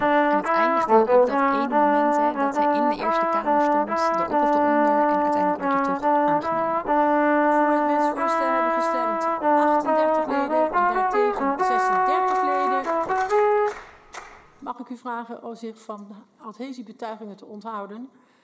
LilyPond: \new Staff \with { instrumentName = "trombone" } { \time 4/4 \tempo 4 = 140 d'4 e'4 a8 b8 cis'4 | d'4. cis'8 d'4 e'4 | d'4 e'4 d'2~ | d'4 cis'4 d'4 e'4 |
d'2. e'4~ | e'2 d'4 dis'4 | cis'8 dis'8 f'8 fis'8 gis'8 cis'8 fis'4~ | fis'2 e'8 fis'8 gis'4 | }